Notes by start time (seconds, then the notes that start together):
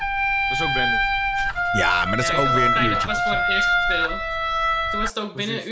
0.00 G5
1.54 F5
2.05 E5
3.07 F5
4.07 E5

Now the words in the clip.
dat is ook wennen. Ja, maar dat is Ja, ik ook weer het een fijn uurtje. pas voor het eerst gespeeld. Toen was het ook binnen Precies.